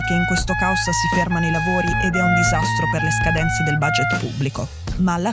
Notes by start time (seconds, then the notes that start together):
0.00 F#5
0.47 G#5
0.85 A#5
1.29 G#5
2.13 F5
2.53 A#5
2.97 G#5
3.38 F#5
3.81 F5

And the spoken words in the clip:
che in questo caos si fermano i lavori ed è un disastro per le scadenze del budget pubblico, ma alla